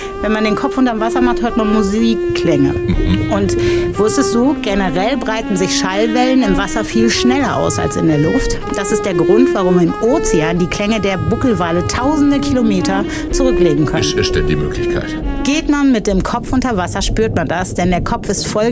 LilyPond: \new Staff \with { instrumentName = "viola" } { \time 4/4 \tempo 4 = 122 g'2 f'4 g'4 | f'2 dis'4 f'4 | g'4 c'2 cis'4 | dis'4 cis'8 dis'8 f'8 fis'8 gis'4~ |
gis'8 ais'4 gis'4 f'4 fis'8 | gis'8 a'4 gis'2~ gis'8~ | gis'2 cis'8 dis'8 f'4 | fis'2 f'8 dis'8 cis'4 | }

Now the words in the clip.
wenn man den Kopf unter Wasser macht, hört man Musikklänge. Und wusstest du, generell breiten sich Schallwellen im Wasser viel schneller aus als in der Luft. Das ist der Grund, warum im Ozean die Klänge der Buckelwale tausende Kilometer zurücklegen können. Ist, ist denn die Möglichkeit? Geht man mit dem Kopf unter Wasser, spürt man das, denn der Kopf ist voll